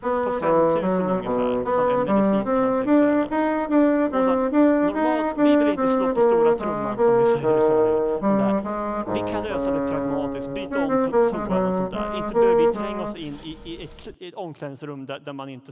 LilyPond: \new Staff \with { instrumentName = "bassoon" } { \time 4/4 \tempo 4 = 146 b4 e4 fis4 b,4 | b4 g4 c'4 d'4 | dis'4 d'4 c'4 d'4 | dis'4 d'4 c'4 ais4 |
gis4 ais4 dis2 | g4 gis4 gis,4 cis4~ | cis2 cis'8 c'8 ais8 gis8 | fis4 gis4 ais4 gis4 | }